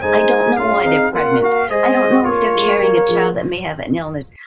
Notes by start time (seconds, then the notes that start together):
0.00 G#3 D#4 C5 G#5
0.56 C#4 F4 G#4 F5
0.83 C4 D#4
1.13 A#3 F4 A#4 F#5
1.41 F#4 F5
1.68 G#3 G#4 C5 D#5
2.10 F#4
2.22 A#3 F4 A#4 C#5
2.55 G#3
2.79 F#3 A#3
3.07 F3 G#4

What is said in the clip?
I don't know why they're pregnant. I don't know if they're carrying a child that may have an illness.